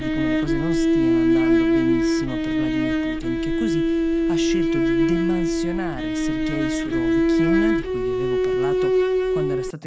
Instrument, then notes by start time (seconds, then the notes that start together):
viola
0.00 D#4
0.46 E4
2.27 D#4
3.23 E4
5.97 D#4
6.90 E4
7.84 F#4